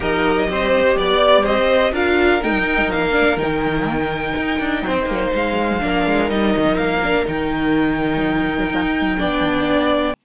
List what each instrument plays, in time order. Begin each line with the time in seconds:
0.00 cello D#4, viola G4, violin A#4 D#5
0.48 cello C4, violin C5
0.97 cello B3, violin D5
1.43 cello C4, violin C5 D#5
1.92 cello D4, viola F4, violin A#4 F5
2.42 viola D#4, cello D#4, violin G5
2.91 cello A#3, violin F5
3.12 viola D4
3.36 cello D#3, viola D#4, violin G5
4.35 cello D#4
4.59 cello D4
4.86 cello C4, violin C5
5.06 cello A#3
5.34 cello G#3, violin F5
5.80 cello A#3, viola D4, violin A#4
6.06 cello G#3
6.28 cello G3, viola D#4, violin D#5
6.56 cello D#3
6.77 cello A#3, violin F5
7.02 viola D4
7.25 cello D#3, viola D#4, violin G5
8.69 cello D#4
9.17 cello B3, viola D4, violin D5